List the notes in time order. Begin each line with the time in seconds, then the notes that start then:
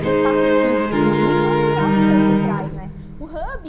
0.00 G#3 D#4 C5
0.90 D3 F4 A#4
1.77 D#3 G3 D#4